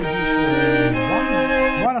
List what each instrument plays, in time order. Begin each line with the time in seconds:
0.00 viola D#4, cello D#4, violin A#4 G5
0.49 cello D4
0.93 cello C4, violin C5 G#5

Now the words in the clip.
vi chorando. Bora? Bora